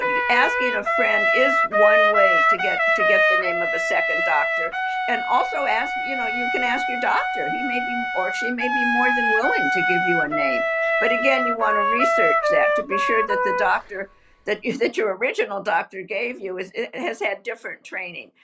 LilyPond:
\new Staff \with { instrumentName = "trumpet" } { \time 4/4 \tempo 4 = 140 b'2 e''2 | dis''4 e''4 fis''8 e''8 dis''4 | e''2. fis''4~ | fis''1~ |
fis''1 | gis''2 fis''2 | e''2. cis''4 | e''4 d''4 cis''4 b'4 | }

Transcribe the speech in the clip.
asking a friend is one way to get to get the name of a second doctor, and also ask. You know, you can ask your doctor; he may be or she may be more than willing to give you a name. But again, you want to research that to be sure that the doctor. That, that your original doctor gave you is it has had different training.